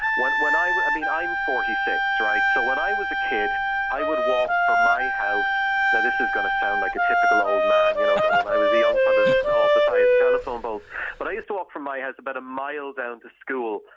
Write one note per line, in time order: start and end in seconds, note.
0.00 0.99 A5
1.00 3.97 G5
3.97 4.47 D#5
4.47 4.97 F5
4.97 6.95 G5
6.95 7.44 F5
7.44 7.93 D#5
7.95 8.17 D5
8.17 8.29 D#5
8.29 8.41 F5
8.48 8.93 D5
8.93 9.43 C5
9.43 9.90 D5
9.90 10.40 B4